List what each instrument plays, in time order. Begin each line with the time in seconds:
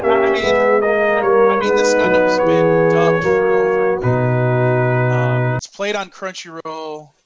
0.00 tuba A#3, trombone C#4, horn G4, trumpet E5
0.39 tuba G#3, trombone B3, horn G#4
0.81 trombone A#3, horn A#4, trumpet D#5
1.21 tuba G3, trumpet C#5
1.60 tuba G#3, trombone B3, horn D#4, trumpet B4
2.02 tuba F#3
2.38 tuba E3, horn G#4, trumpet C#5
3.21 tuba F#3, trombone A#3, horn F#4
4.02 tuba B2, trombone D#4, trumpet B4